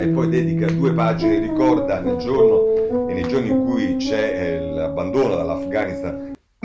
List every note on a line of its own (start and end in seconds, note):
0.00 1.15 E3
1.21 1.46 E4
1.46 1.74 D#4
1.74 2.03 C#4
2.04 2.33 B3
2.35 2.89 A3
2.89 3.47 B3
3.48 4.04 C4
4.04 6.35 C#4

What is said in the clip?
e poi dedica due pagine, ricorda nel giorno e nei giorni in cui c'è eh, l'abbandono dall'Afghanistan